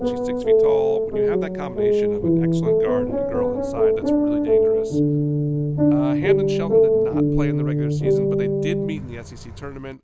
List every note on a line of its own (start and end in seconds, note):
0.00 0.44 B3
0.44 1.11 A3
1.12 1.32 G#3
1.32 1.75 F#3
1.75 2.20 G#3
2.23 2.64 E3
2.64 2.86 A3
2.86 3.08 B3
3.11 3.33 C#4
3.33 3.54 B3
3.54 3.76 C#4
3.76 3.99 A3
4.02 4.46 D4
4.46 4.90 A3
4.90 5.77 D3
5.77 6.22 D4
6.24 6.68 G3
6.69 7.11 A3
7.11 8.00 D3
8.03 8.92 G3